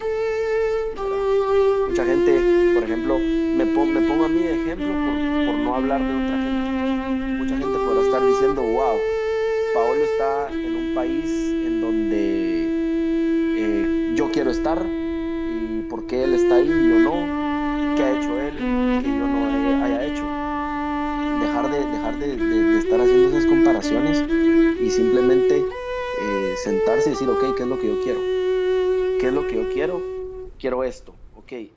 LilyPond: \new Staff \with { instrumentName = "viola" } { \time 4/4 \tempo 4 = 63 a'4 g'4 f'4 e'4~ | e'4 d'4 c'2 | g'4 a'2 e'4~ | e'1~ |
e'4 f'8 e'8 d'4. b8 | cis'4 d'2~ d'8 e'8 | fis'8 e'8 d'8 e'8 fis'4 b'4 | a'8 g'8 fis'2. | }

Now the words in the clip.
¿Verdad? Mucha gente, por ejemplo, me, pongo a mí de ejemplo por, por no hablar de otra gente. Mucha gente podrá estar diciendo, wow, Paolo está en un país en donde eh, yo quiero estar y por qué él está ahí y yo no, qué ha hecho él que yo no haya hecho dejar de, dejar de, estar haciendo esas comparaciones y simplemente eh, sentarse y decir, ok, ¿qué es lo que yo quiero? ¿Qué es lo que yo quiero? Quiero esto, ok.